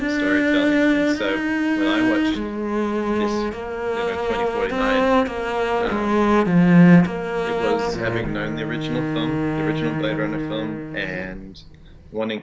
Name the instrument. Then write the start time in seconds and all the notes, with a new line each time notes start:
cello
0.00 D4
1.16 D#4
2.34 G#3
3.52 A#3
4.70 C4
5.26 A#3
5.90 G#3
6.45 F3
7.05 A#3
7.94 A#2
8.23 D#3